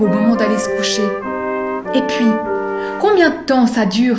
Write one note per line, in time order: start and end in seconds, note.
0.00 0.61 C4
0.00 0.32 D#4
0.00 0.91 C5
0.00 0.33 D#5
0.33 0.62 F4
0.33 1.21 D5
0.62 1.23 G3
0.62 1.23 G4
0.91 1.21 B4
1.21 1.82 C4
1.21 1.84 D#4
1.21 1.83 G4
1.21 1.81 C5
1.82 2.43 F#3
1.82 3.07 D4
1.82 2.45 A4
1.82 2.44 D5
2.44 3.05 G3
2.44 3.05 G4
2.44 3.05 A#4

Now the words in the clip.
au moment d'aller se coucher. Et puis, combien de temps ça dure